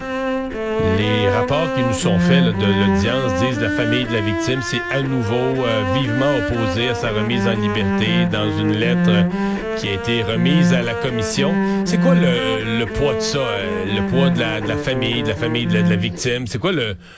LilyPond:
\new Staff \with { instrumentName = "cello" } { \time 4/4 \tempo 4 = 119 c'4 a4 b4 c'4 | f4 g4 c'4 d'4 | e'4 f'4 ais4 c'4 | d'4 c'8 ais8 gis8 g8 gis8 g8 |
f8 dis4 f4 g8 a8 ais8~ | ais8 f4 ais8 a8 g4 f8~ | f8 c'8 ais8 a4 ais8 gis8 g8 | f8 dis8 d8 c8 d8 dis8 f4 | }